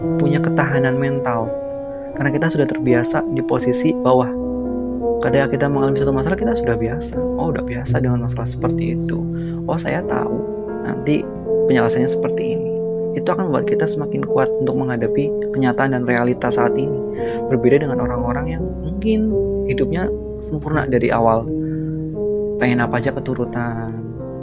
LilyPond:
\new Staff \with { instrumentName = "tuba" } { \time 4/4 \tempo 4 = 84 e4 b4 cis'4 dis'4 | e'4 b2 ais4 | gis4 ais4 b4 b,4 | e2 gis2 |
a2. gis4 | a4 gis4. fis8 gis4 | ais4 b4 fis4 g4 | gis4 cis4 dis4 gis4 | }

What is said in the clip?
punya ketahanan mental. Karena kita sudah terbiasa di posisi bawah. Ketika kita mengalami satu masalah kita sudah biasa. Oh udah biasa dengan masalah seperti itu. Oh saya tahu nanti penyelesaiannya seperti ini. Itu akan membuat kita semakin kuat untuk menghadapi kenyataan dan realitas saat ini. Berbeda dengan orang-orang yang mungkin hidupnya sempurna dari awal. Pengen apa aja keturutan.